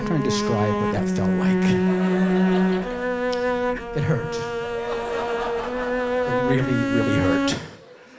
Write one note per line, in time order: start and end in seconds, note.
0.00 0.94 G#3
0.97 2.82 F#3
2.82 3.76 B3
3.77 5.64 A#3
5.64 6.58 B3
6.59 7.53 C#4